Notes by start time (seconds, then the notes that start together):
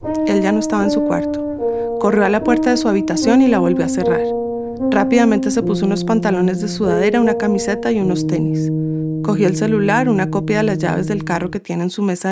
0.04 D#4
0.82 D4
1.59 A#3
2.41 D#4
3.21 C4
4.00 A#3
4.79 C4
5.61 F3
6.84 G#3
7.21 A#3
8.00 D#3